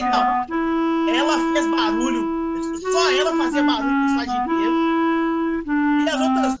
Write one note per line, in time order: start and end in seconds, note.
0.00 0.46 B3
0.48 2.81 E4
2.81 3.28 F#4
3.28 3.51 E4
3.51 3.74 D4
3.76 4.23 C#4
4.23 4.46 B3
4.46 5.63 E4
5.64 6.10 D4
6.10 6.56 C4